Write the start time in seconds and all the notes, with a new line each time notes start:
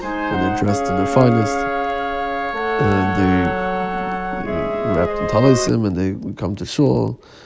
0.00 G#3 D#4 C5 G#5
0.31 F#5
0.63 C#4 G#4 C#5 F5
2.52 A3 A4 F#5
3.17 F#3
4.43 G#3 G#4 E5
5.06 C5 D#5
5.40 F#4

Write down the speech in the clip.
and they're dressed in their finest, and they wrapped in talisim, and they come to shul,